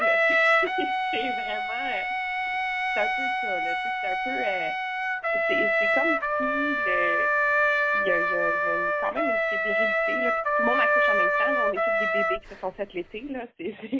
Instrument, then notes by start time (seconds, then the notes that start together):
trumpet
0.00 E5
0.66 F#5
5.23 E5
6.21 D5
9.15 E5
10.44 D5
11.75 E5